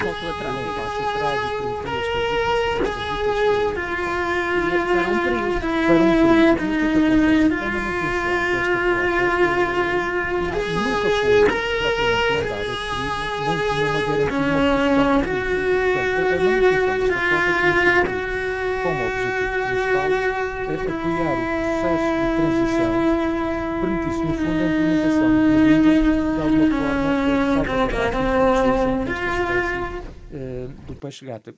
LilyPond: \new Staff \with { instrumentName = "cello" } { \time 4/4 \tempo 4 = 64 gis'2 ais'4 gis'4 | f'2 e'4 dis'4 | f'2.~ f'16 gis'8.~ | gis'16 ais'4 gis'2 cis'8.~ |
cis'16 fis'2 f'4 fis'8.~ | fis'2~ fis'16 e'4.~ e'16~ | e'2 dis'2~ | dis'8 cis'4 c'16 ais16 c'4 f'4 | }